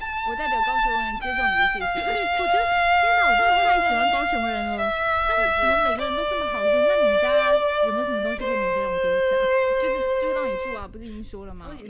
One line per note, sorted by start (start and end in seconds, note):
0.00 1.20 A5
1.21 1.80 G5
1.80 4.77 F5
4.77 5.97 E5
5.98 8.38 D5
8.39 10.79 C5